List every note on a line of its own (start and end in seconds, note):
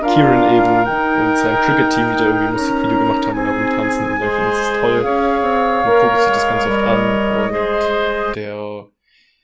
0.00 0.83 D4
0.00 0.87 F4
0.00 3.34 A#4
0.00 0.85 F5
0.85 4.18 D#4
0.85 2.54 D#4
0.85 2.51 G5
2.54 3.34 C#4
2.54 3.33 A#5
3.33 4.17 C4
3.33 4.19 G#4
3.33 4.99 G#5
4.18 5.02 G#3
4.18 5.85 G#4
4.18 5.04 C5
5.02 5.41 C#4
5.02 7.53 C#5
5.02 6.68 F5
5.41 5.83 C4
5.84 6.26 A#3
5.84 7.50 A#4
6.28 6.66 G#3
6.66 7.50 G3
6.66 8.35 D#5
7.50 8.35 G#3
7.50 8.33 G#4
7.50 8.35 C5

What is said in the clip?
Kieran eben und seinem Cricket-Team, die da irgendwie Musikvideo gemacht haben und da rumtanzen und dann finden sie es toll und gucken sich das ganz oft an und der